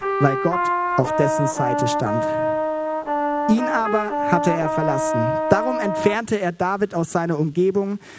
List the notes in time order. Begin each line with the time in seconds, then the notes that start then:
0.01 G4
0.51 F4
1.05 D#4
1.55 D4
2.04 D#4
3.05 D4
3.57 D#4
3.84 G#4
4.09 D4
4.63 D#4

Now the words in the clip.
weil Gott auf dessen Seite stand. Ihn aber hatte er verlassen. Darum entfernte er David aus seiner Umgebung